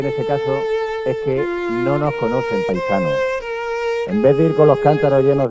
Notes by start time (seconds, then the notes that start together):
0.01 A4
1.35 F4
2.05 A#4
2.74 C5
3.40 A#4
4.10 G#4